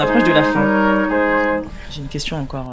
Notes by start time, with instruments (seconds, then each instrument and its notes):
0.00 bassoon G#3, clarinet D#4, oboe G#4, flute C5
0.53 bassoon G3, oboe A#4, flute C#5
1.08 bassoon G#3, oboe G#4, flute C5